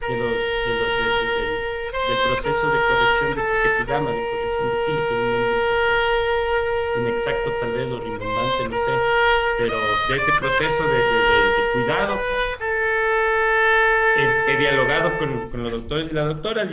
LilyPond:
\new Staff \with { instrumentName = "oboe" } { \time 4/4 \tempo 4 = 124 ais'1 | c''4 ais'2 a'4 | ais'1~ | ais'1~ |
ais'4 c''4 ais'2 | dis''4 d''8 c''8 ais'2~ | ais'4 b'4 a'2~ | a'1 | }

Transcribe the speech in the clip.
del, del, proceso de corrección de que se llama de corrección de estilo, que es un nombre un poco inexacto tal vez o rimbombante, no sé, pero de ese proceso de, cuidado he, dialogado con, los doctores y las doctoras